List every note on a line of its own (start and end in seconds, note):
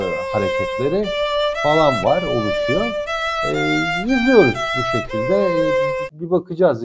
0.00 1.01 C5
1.03 1.54 D5
1.54 2.05 E5
2.06 3.06 D5
3.06 3.53 E5
3.53 4.04 F5
4.08 4.54 G5
4.54 5.05 E5
5.09 6.09 C5